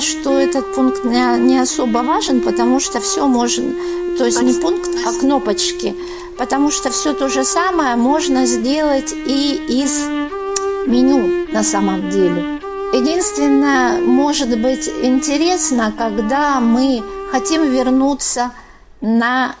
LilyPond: \new Staff \with { instrumentName = "viola" } { \time 4/4 \tempo 4 = 106 dis'8 f'8 g'4 f'4 dis'4 | f'4 g'4 f'2~ | f'2.~ f'16 g'8.~ | g'2~ g'16 f'4 dis'8.~ |
dis'4~ dis'16 d'4 g'4 f'8.~ | f'16 dis'4 d'4 g'4 gis'8.~ | gis'16 f'4 dis'2~ dis'8.~ | dis'16 d'4.~ d'16 g'2 | }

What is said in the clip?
что этот пункт не, особо важен, потому что все можно, то есть не пункт, а кнопочки, потому что все то же самое можно сделать и из меню на самом деле. Единственное, может быть интересно, когда мы хотим вернуться на